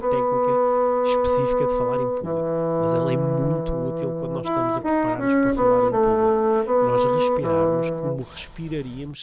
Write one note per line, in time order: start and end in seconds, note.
0.00 2.22 B3
2.22 4.43 E3
4.43 4.80 E4
4.83 5.18 D#4
5.18 5.55 C#4
5.56 5.91 B3
5.91 6.65 A3
6.65 7.39 B3
7.41 8.15 E3